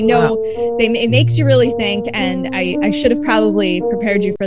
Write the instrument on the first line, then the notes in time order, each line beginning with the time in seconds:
tuba
0.00 A3
0.55 A#3
1.08 A#2
1.60 A#3
2.17 C4
2.72 D4
3.24 D#4
3.80 A#3
4.07 G#3